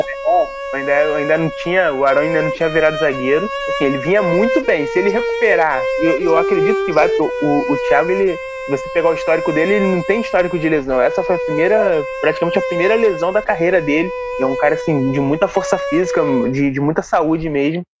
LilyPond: \new Staff \with { instrumentName = "violin" } { \time 4/4 \tempo 4 = 116 cis''1 | c''4 dis''4 cis''2 | c''4 ais'2 c''4 | g'4. a'8 b'2 |
c''1~ | c''4 b'2 c''4~ | c''2 b'2~ | b'2 cis''4 b'4 | }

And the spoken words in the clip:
É, ainda, ainda não tinha, o Arão ainda não tinha virado zagueiro. Assim, ele vinha muito bem. Se ele recuperar, eu, eu acredito que vai, porque o, o, Thiago, ele, se você pegar o histórico dele, ele não tem histórico de lesão. Essa foi a primeira, praticamente a primeira lesão da carreira dele. E é um cara, assim, de muita força física, de, de muita saúde mesmo.